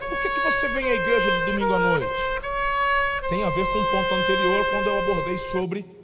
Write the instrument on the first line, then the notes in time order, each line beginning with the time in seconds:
oboe
0.00 C#5
0.81 C5
1.60 A#4
2.00 C5
2.42 C#5
3.22 C5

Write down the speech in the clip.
Por que, que você vem à igreja de domingo à noite? Tem a ver com o um ponto anterior, quando eu abordei sobre